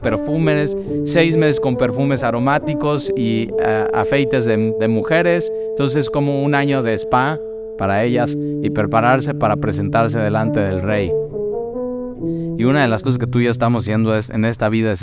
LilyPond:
\new Staff \with { instrumentName = "tuba" } { \time 4/4 \tempo 4 = 138 d'4 g4 d4 a4 | b4 cis'4 d'4 g4 | a1~ | a1~ |
a2~ a8 d4.~ | d1 | d'8 cis'8 b8 a8 gis8 ais8 b4 | e4 fis4 b,2 | }